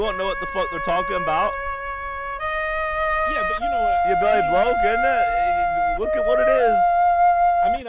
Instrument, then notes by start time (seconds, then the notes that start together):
flute
0.03 C#5
2.39 D#5
3.59 F5
6.02 D#5
6.57 F5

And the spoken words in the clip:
won't know what the fuck they're talking about. Yeah, but you know what? I- You belly I mean- bloke, isn't it? Look at what it is. I mean,